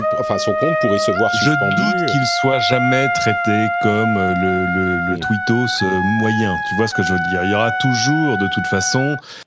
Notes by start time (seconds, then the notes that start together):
0.00 D#5
1.15 F5
5.20 F#5
5.77 G#5
6.91 F#5